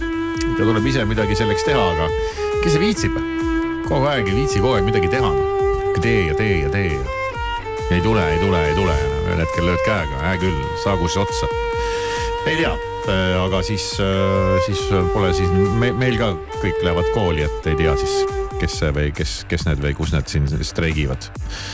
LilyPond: \new Staff \with { instrumentName = "violin" } { \time 4/4 \tempo 4 = 102 e'2 a'2 | gis'4 e'2 g'4~ | g'1 | c''8 ais'8 a'2. |
c''4 ais'2.~ | ais'1 | c''4 g'2. | a'2 g'2 | }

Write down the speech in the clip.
ikka tuleb ise midagi selleks teha, aga kes see viitsib? kogu aeg ei viitsi kogu aeg midagi teha noh. tee ja tee ja tee ja. ei tule, ei tule, ei tule ja no ühel hetkel lööd käega, hää küll, saagu siis otsa. ei tea, aga siis, siis pole siis me, meil ka kõik lähevad kooli, et ei tea siis, kes see või kes, kes need või kus need siin streigivad.